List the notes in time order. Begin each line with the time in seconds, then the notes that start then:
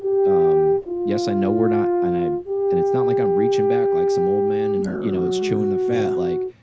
0.00 G4
0.86 F4
2.45 G4
4.91 F#4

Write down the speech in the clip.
Um, yes, I know we're not, and I, and it's not like I'm reaching back like some old man and you know it's chewing the fat. Yeah. Like